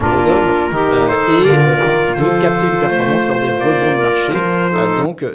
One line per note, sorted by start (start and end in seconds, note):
0.00 0.71 A#3
0.00 0.70 D4
0.00 0.74 F4
0.00 1.08 A#4
0.70 1.44 D#3
0.70 1.42 D#4
0.70 1.09 G4
1.08 1.44 A4
1.08 1.43 C5
1.43 1.81 D3
1.43 4.69 F4
1.43 2.17 A#4
1.43 2.14 D5
1.84 2.18 D#3
2.14 2.87 F3
2.14 2.89 A4
2.14 3.58 C5
2.87 3.58 A3
2.87 3.97 C5
3.58 4.30 A#3
3.58 4.32 D5
3.98 4.70 A#4
4.33 5.05 F3
4.33 5.05 C5
4.69 5.06 D#4
4.69 5.06 A4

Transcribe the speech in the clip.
drawdowns, et de capter une performance lors des rebonds de marché. donc